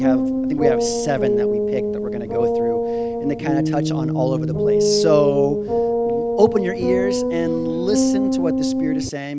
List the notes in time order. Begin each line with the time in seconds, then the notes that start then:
0.00 C4
0.59 A#3
1.15 G#3
2.29 A#3
3.40 D#3
4.54 G#3
5.67 A#3
6.81 B3
7.90 C4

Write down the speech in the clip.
have I think we have seven that we picked that we're gonna go through and they kind of touch on all over the place. So open your ears and listen to what the Spirit is saying